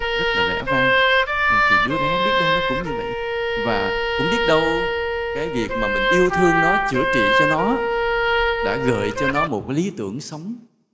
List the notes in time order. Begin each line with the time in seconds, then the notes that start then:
0.00 A#4
0.66 C5
1.26 D5
1.89 C5
2.84 A#4
5.69 C5
6.29 G4
6.94 C5
7.57 A#4
9.16 C5
9.34 D5